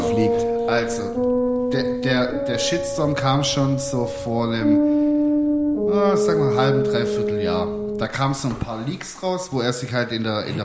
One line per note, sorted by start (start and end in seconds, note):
0.00 1.14 A#3
1.14 2.29 B3
2.31 4.60 C#4
4.60 5.75 D4
5.75 8.05 G#3